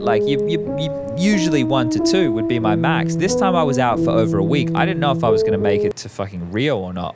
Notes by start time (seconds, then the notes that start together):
0.00 G#3
0.66 C#4
1.32 D#4
1.98 E4
2.61 E3
3.27 B3
3.93 E3
5.25 A3
5.59 G#3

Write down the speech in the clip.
Like you, you, you usually one to two would be my max. This time I was out for over a week. I didn't know if I was gonna make it to fucking Rio or not.